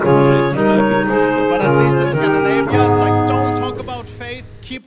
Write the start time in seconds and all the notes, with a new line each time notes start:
0.00 C#3 F4 G#4 C#5
0.52 G3 D#4 A#4 D#5
0.78 C#5
1.05 G#3 G#4 C5
1.61 C#3 F4 A#4
1.91 C5
2.04 C#5
2.13 D#3 D#4 G4 A#4
2.41 C#4
2.67 G#2 B3 D#4 G#4